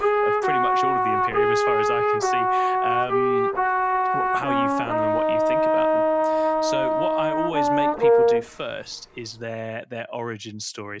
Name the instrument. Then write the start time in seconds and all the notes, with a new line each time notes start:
trombone
0.00 G#4
0.42 F#4
1.33 G#4
2.21 F#4
3.09 G4
3.56 F#4
4.42 C#4
4.88 D#4
7.53 D4
7.98 A#3